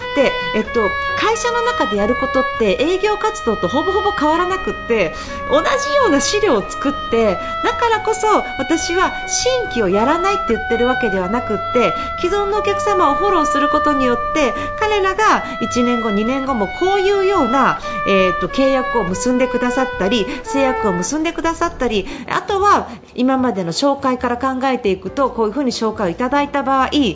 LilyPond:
\new Staff \with { instrumentName = "oboe" } { \time 4/4 \tempo 4 = 91 b'4 cis''4 dis''4 cis''4 | dis''1 | cis''2 dis''4 e''4 | fis''2. e''4 |
fis''4 e''2 d''4~ | d''2. e''4~ | e''4 fis''4 e''4 d''4 | cis''4 b'2 a'4 | }